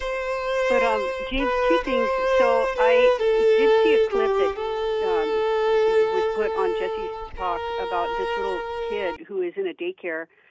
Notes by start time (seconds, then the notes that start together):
0.00 C5
1.38 B4
1.85 C5
2.75 B4
3.19 A4
4.10 G4
4.56 A4
7.36 A#4